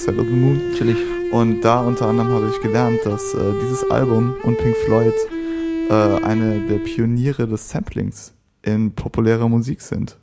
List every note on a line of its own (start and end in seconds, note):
0.00 1.76 F4
1.76 2.63 G4
2.63 3.07 A4
3.10 4.40 G4
4.40 5.28 A4
5.29 7.06 E4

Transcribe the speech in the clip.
Side of the Moon. Chillig. Und da unter anderem habe ich gelernt, dass äh, dieses Album und Pink Floyd äh, eine der Pioniere des Samplings in populärer Musik sind.